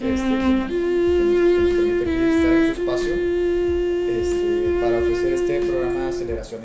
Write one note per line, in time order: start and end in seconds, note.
0.00 0.69 C4
0.69 2.05 F4
2.05 2.74 E4
2.76 6.39 F4